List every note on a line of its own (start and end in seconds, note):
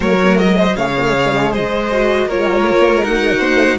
0.00 0.75 F#3
0.00 0.76 F#4
0.00 0.57 A#4
0.00 0.37 C#5
0.38 0.76 D#5
0.57 0.76 C5
0.76 1.52 C#3
0.76 1.92 G#4
0.76 1.51 C#5
0.76 1.52 F5
1.51 2.25 G#3
1.51 2.27 C5
1.51 2.30 D#5
1.92 2.29 F#4
2.25 3.01 A#3
2.25 3.05 F4
2.25 3.38 A#4
2.25 3.04 C#5
3.03 3.78 D#4
3.03 3.78 F#4
3.03 3.78 F#5
3.38 3.76 C5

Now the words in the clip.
Mesih Aleyhisselatü Vesselam ve halifelerin resimleri